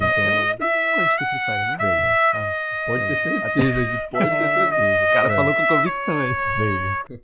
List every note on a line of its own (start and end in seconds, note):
0.00 0.56 D#5
0.60 1.18 E5
1.18 1.76 F#5
1.79 2.33 E5
2.33 4.09 D#5
4.14 4.71 E5
4.71 5.29 D#5
5.29 5.86 E5
5.86 7.03 C#5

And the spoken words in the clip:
Então, Eu acho que ele veio antes do Free Fire, né? Veio. Ah, pode ter É. certeza, que pode É. ter certeza. o cara É, falou com convicção, aí. Veio.